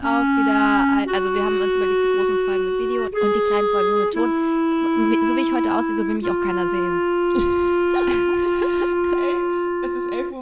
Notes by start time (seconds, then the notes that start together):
0.02 C#4
1.05 F#4
3.12 G#4
4.13 E4
6.21 F4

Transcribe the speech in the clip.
auf wieder. Also wir haben uns überlegt, die großen Folgen mit Video und die kleinen Folgen nur mit Ton. So wie ich heute aussehe, so will mich auch keiner sehen. Ey, es ist 11 Uhr